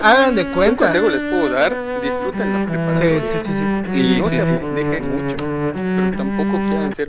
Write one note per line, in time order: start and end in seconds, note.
0.00 0.77 C#4
0.79 1.56 D4
1.56 2.33 B3
2.33 2.67 G3
2.67 3.06 E3
3.08 3.45 A3
3.45 3.83 G3
3.86 4.22 F#3
4.22 4.60 E3
4.60 4.99 D3
4.99 5.37 C#3
5.37 5.74 D3
5.74 6.12 F#3
6.14 6.91 G3